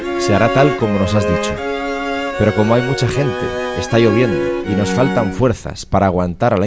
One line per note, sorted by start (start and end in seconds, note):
0.00 0.78 C#4
0.00 0.38 F4
0.00 0.79 C#5
0.00 0.79 F5
0.43 0.79 F#4
0.79 1.57 G#3
0.79 2.33 G#4
0.79 1.56 C5
0.79 1.56 D#5
1.56 2.34 C#4
1.56 3.10 C#5
1.56 2.33 F5
2.33 3.11 A#3
2.33 3.89 F#4
2.33 3.10 F#5
3.11 3.89 B3
3.11 3.88 D#5
3.11 4.62 G#5
3.89 4.64 C#4
3.89 4.66 F4
3.89 4.27 C#5
4.28 4.64 B4
4.62 5.41 F#3
4.62 5.43 C#4
4.62 5.41 A#4
4.62 5.39 F#5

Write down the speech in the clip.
se hará tal como nos has dicho. Pero como hay mucha gente, está lloviendo, y nos faltan fuerzas para aguantar a la